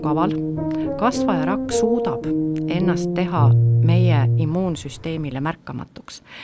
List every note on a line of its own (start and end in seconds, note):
0.00 0.56 D#3
0.56 0.84 D#4
0.84 1.12 C#4
1.14 1.69 C4
1.70 2.21 A#3
2.21 2.77 D#3
2.80 3.36 F3
3.36 4.47 A#2